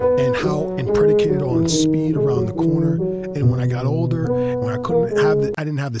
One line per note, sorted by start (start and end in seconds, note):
0.00 0.42 B3
0.42 0.84 F#3
0.87 1.27 G#3
1.27 1.49 F#3
1.50 1.69 E3
1.69 2.12 D#3
2.15 2.34 G#3
2.34 2.55 F#3
2.55 2.97 E3
2.97 3.40 F#3
3.41 4.24 B2
4.24 4.87 B3
4.88 5.09 A#3
5.09 5.52 G#3